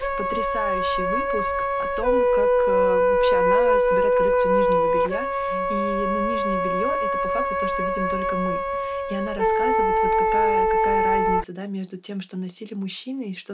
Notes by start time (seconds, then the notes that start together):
0.00 C#5
2.02 B4
5.09 C#5
9.38 A4